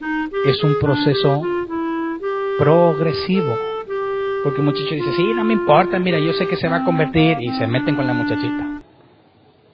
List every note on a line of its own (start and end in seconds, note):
0.01 0.28 D#4
0.30 0.57 G4
0.57 0.82 G#4
0.82 1.10 D4
1.10 1.37 G4
1.39 1.66 F4
1.66 2.19 E4
2.19 3.29 G4
3.31 3.86 A4
3.87 4.96 G4
4.96 6.06 F4
6.06 6.60 G4
6.60 7.13 C4
7.13 7.40 A#3
7.43 7.69 C4
7.69 8.79 D4